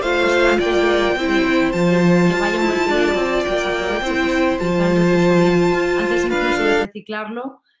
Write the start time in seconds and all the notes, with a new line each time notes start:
0.00 A3 F4 C5 F5
0.58 A#3 D5 G5
1.15 C4 E4 C5
1.71 F3 F4 A5
2.32 F4
2.60 E4
2.89 D4 D5
3.14 C4
3.44 A#3 G5
4.01 C4 E4 C5
4.58 F3 F4 A5
5.72 F4
6.29 D4 B4 F5
6.58 A4